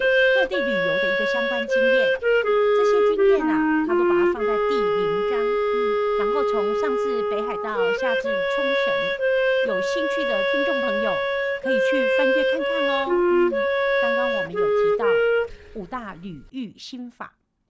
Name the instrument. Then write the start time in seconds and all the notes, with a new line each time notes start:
clarinet
0.00 C5
0.51 C#5
1.68 C5
2.21 A#4
2.43 G#4
3.16 G4
3.38 D#4
3.86 F4
4.35 G#4
7.74 A#4
7.98 C5
8.23 C#5
9.18 C5
9.67 C#5
11.63 C5
12.58 C#5
13.06 F4
13.50 C#5
14.52 G#4
14.98 A#4